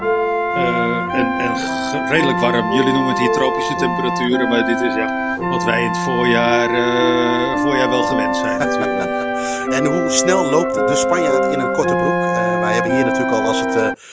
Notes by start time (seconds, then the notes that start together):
0.00 A3 F4 C5 F5
0.54 F3
1.09 C4 G5
1.63 E4
2.14 F3 F4 A5
2.68 G3
3.21 A3
3.75 F3
4.29 C4 E4 G5
5.39 F3 F4 A5
6.45 F4
6.97 E4
7.50 D4 D5
8.08 C4
8.59 B3 G4 G5
9.65 C4 C5 E5
10.70 G#3 C4 F5
11.27 G3
11.81 F3 F4 G#5
12.86 C4 E4 G5
13.40 A#4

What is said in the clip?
uh, en, en redelijk warm. Jullie noemen het hier tropische temperaturen, maar dit is ja wat wij in het voorjaar, uh, voorjaar wel gewend zijn natuurlijk. en hoe snel loopt de Spanjaard in een korte broek? Uh, wij hebben hier natuurlijk al als het uh,